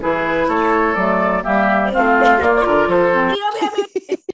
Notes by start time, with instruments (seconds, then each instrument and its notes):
0.00 bassoon E3, clarinet E4, oboe G#4, flute B4
0.47 bassoon A3, oboe A4, flute C#5
0.94 bassoon F#3, clarinet A3, flute D5
1.43 bassoon G3, clarinet A#3, oboe G4, flute E5
1.91 bassoon A3, clarinet C4, oboe F4, flute F5
2.41 bassoon A#3, clarinet A#3, flute D5
2.61 bassoon D3, clarinet F4, oboe A#4
2.87 bassoon F3, oboe A4, flute C5
3.12 clarinet C4